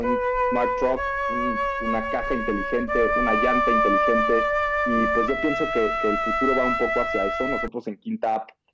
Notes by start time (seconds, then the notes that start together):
0.02 B4
0.96 C#5
2.87 D5
5.27 E5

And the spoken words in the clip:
un smart truck, una caja inteligente, una llanta inteligente y pues yo pienso que, el futuro va un poco hacia eso. Nosotros en Quinta App